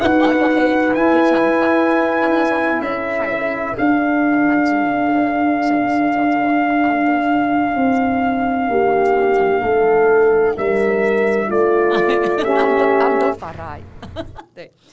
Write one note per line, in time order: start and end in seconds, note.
0.00 0.95 D#4
0.00 0.94 F#4
0.00 2.81 B4
0.00 0.94 F#5
0.94 3.75 E4
0.94 2.79 E4
0.94 2.81 G#5
2.79 3.73 C#4
2.79 8.67 A4
2.79 3.75 E5
3.75 12.42 D4
3.75 7.75 D4
3.75 10.57 F5
7.75 8.68 C4
8.68 9.62 A#3
8.68 9.62 G4
9.62 10.56 A3
9.62 10.56 A4
10.56 11.49 G3
10.56 11.47 A#4
10.56 11.50 E5
11.47 13.36 A3
11.47 12.41 F4
11.47 12.44 D5
12.43 13.37 C#4
12.43 13.37 G4
12.43 13.37 E5